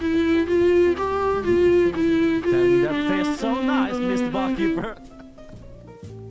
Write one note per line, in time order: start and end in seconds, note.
0.00 0.46 E4
0.46 0.94 F4
0.97 1.43 G4
1.43 1.91 F4
1.94 2.42 E4
2.43 2.88 F4
2.88 3.36 D4
3.39 3.87 C4
3.88 4.31 B3
4.31 4.55 C4
4.57 4.81 E4